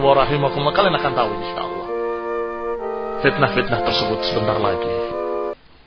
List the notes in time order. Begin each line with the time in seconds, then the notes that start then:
0.00 F3 F4 A4 C5
1.84 A#3 A#4 D5
2.76 A3 G4 D#5
3.22 G3
3.66 A3 F4 C5 F5
4.15 D#5
4.61 A#3 A#4 D5
5.08 B3 G#4